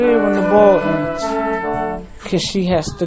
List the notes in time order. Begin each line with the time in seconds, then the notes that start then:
0.00 D3 D4 F#4 D5
0.38 G3 B4
0.57 F#3
0.80 G3 E5
0.99 E3
1.19 A3 C#4 A4
1.60 D3 A3 F#5